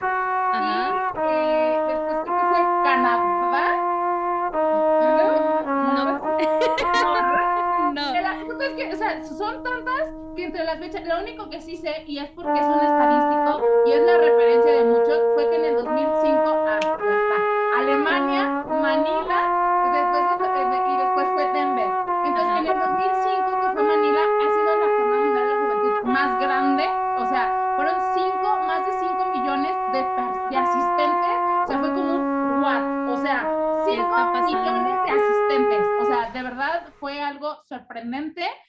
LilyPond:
\new Staff \with { instrumentName = "trombone" } { \time 4/4 \tempo 4 = 53 fis'4 dis'4 f'2 | dis'4 cis'8 dis'8 f'4 dis'4~ | dis'2. d'4 | ais2 dis'4 gis'4 |
cis'8 dis'8 f'4 fis'4. f'8 | fis'4 gis'2 fis'4~ | fis'2. f'4 | cis'4. dis'8 f'8 fis'8 gis'4 | }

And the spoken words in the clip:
y eh, después creo que fue Canadá. Creo. Mm, no. No, no. El asunto es que, o sea, son tantas que entre las fechas, lo único que sí sé, y es porque es un estadístico y es la referencia de muchos, fue que en el 2005, ah, ya está, Alemania, Manila, después de, y después fue Denver. Entonces, en el 2005, que fue Manila, ha sido la Jornada Mundial de la Juventud más grande, o sea, fueron cinco, más de 5 millones de, de asistentes, o sea, fue como un what, o sea, 5 millones de asistentes, o sea, de verdad fue algo sorprendente.